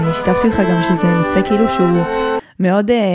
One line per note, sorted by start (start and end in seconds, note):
0.00 0.48 G#3
0.00 0.51 B3
0.00 0.47 B4
0.00 0.22 E5
0.22 0.46 D5
0.47 0.97 A3
0.47 0.97 E4
0.47 1.19 A4
0.47 0.97 C5
0.97 1.45 B3
0.97 1.45 D4
0.97 1.44 D5
1.21 1.93 G4
1.44 1.93 C4
1.44 2.39 C4
1.44 1.93 E5
1.93 2.39 A3
1.93 2.39 A4
1.93 2.39 F#5